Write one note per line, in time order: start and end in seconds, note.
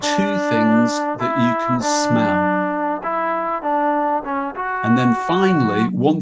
0.01 1.19 D4
1.19 1.79 E4
1.80 3.01 D4
3.03 3.62 E4
3.62 4.23 D4
4.24 4.55 C#4
4.55 5.89 F#4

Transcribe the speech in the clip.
two things that you can smell. And then finally, one